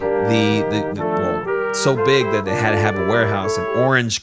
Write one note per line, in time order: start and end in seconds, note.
0.00 0.48 G3
0.00 0.96 A#3
0.00 0.48 D4
0.00 0.97 G4
0.48 0.97 D#3
0.48 0.95 D#4
0.95 1.43 F3
0.95 1.45 A3
0.95 1.43 D4
0.95 1.46 A4
1.43 1.92 G3
1.43 1.94 G4
1.43 1.94 A#4
1.43 1.95 A#4
1.94 2.42 A3
1.94 2.20 F4
1.94 2.17 A4
1.94 2.45 C5
2.17 2.45 E4
2.17 2.41 G4
2.43 2.67 A#3
2.43 2.94 D4
2.43 2.92 F4
2.43 3.41 D5
2.68 2.92 A3
2.92 3.41 G3
2.92 3.88 E4
2.92 3.41 A#4
3.41 3.88 A3
3.41 3.66 A4
3.41 3.88 C#5
3.66 3.88 G4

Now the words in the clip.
the, the, the well so big that they had to have a warehouse in Orange,